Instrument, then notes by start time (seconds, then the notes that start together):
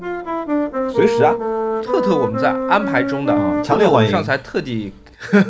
bassoon
0.00 F4
0.25 E4
0.46 D4
0.72 C4
0.93 A#3
1.38 A3
1.85 B3
2.32 C4
2.76 C#4
3.23 D4
3.66 A3